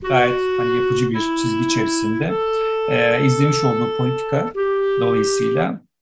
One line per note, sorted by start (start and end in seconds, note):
0.02 1.12 F#4
1.12 2.25 E4
2.26 4.52 A4
4.54 5.66 G4